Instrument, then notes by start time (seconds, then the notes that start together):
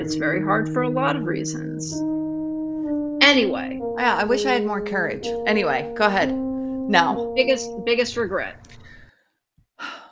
tuba
0.00 D#3
1.91 D#4
2.83 D4
3.32 C4
3.79 A#3
4.25 G#3
5.22 A#3
6.20 C4
7.13 A#3